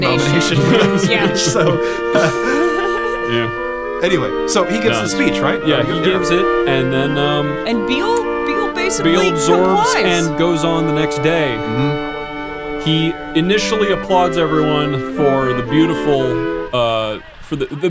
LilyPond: <<
  \new Staff \with { instrumentName = "oboe" } { \time 4/4 \tempo 4 = 115 f''4 dis''2 d''4~ | d''2.~ d''8. dis''16~ | dis''8. f''2 dis''4 d''16~ | d''8. c''2 ais'4 d''16~ |
d''8. e''4. f''4. fis''16~ | fis''1~ | fis''2 d''4 e''4~ | e''4 d''4 c''4 b'4 | }
  \new Staff \with { instrumentName = "clarinet" } { \time 4/4 f'4 ais'4 c''4 ais'4~ | ais'2.~ ais'16 gis'8 g'16~ | g'8. c''4 ais'4. a'8 ais'16~ | ais'4.~ ais'16 a'4 f'4~ f'16~ |
f'8. ais'4 a'2~ a'16~ | a'1~ | a'2 b'4 g'4~ | g'4 a'8 b'8 e'8 fis'8 gis'4 | }
  \new Staff \with { instrumentName = "viola" } { \time 4/4 d'4 g'4 f'2~ | f'2.~ f'8. dis'16~ | dis'4.~ dis'16 d'4 dis'4 f'16~ | f'4~ f'16 c'8 f'8 dis'8 d'4~ d'16~ |
d'4.~ d'16 cis'4 d'4~ d'16~ | d'1~ | d'2. c'4~ | c'4. b8 c'8 d'8 e'4 | }
  \new Staff \with { instrumentName = "bassoon" } { \time 4/4 ais8 a8 g4 a4 ais4~ | ais2~ ais8. b4 c'16~ | c'16 ais8 gis4 g4 c4 d16~ | d16 dis8 f2 ais,4 ais16~ |
ais8. a8 g8 a4 d4~ d16~ | d1~ | d2 g4 c'4~ | c'4 fis8 gis8 a4 e4 | }
>>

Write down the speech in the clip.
nomination. nomination for that Yeah. speech. So Yeah, anyway, so he gives No, the speech, right? yeah, he gives it, and then um, and Beale Beale basically Beale absorbs complies. and goes on the next day. Mm-hmm. He initially applauds everyone for the beautiful, uh, for the, the